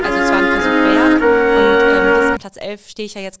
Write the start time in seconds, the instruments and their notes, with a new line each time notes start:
0.00 bassoon C#4, cello F4, trumpet G#4, oboe F5
0.60 bassoon C4, cello D#4
1.19 bassoon A#3, cello C#4, trumpet A#4, oboe F#5